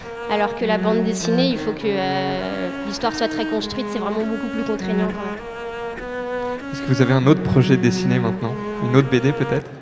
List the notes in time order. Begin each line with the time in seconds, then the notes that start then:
0.01 A#3
0.60 F#3
1.21 F3
1.52 D#3
1.79 C#3
2.40 C#4
3.00 D#4
3.60 G#3
4.22 C#4
4.79 F#3
5.11 G#3
5.37 A#3
5.99 B3
6.60 C#4
7.21 F#3
8.38 G#3
9.01 A#3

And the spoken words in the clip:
Alors que la bande dessinée, il faut que euh, l'histoire soit très construite. C'est vraiment beaucoup plus contraignant quand même. Est-ce que vous avez un autre projet dessiné maintenant? Une autre BD peut-être?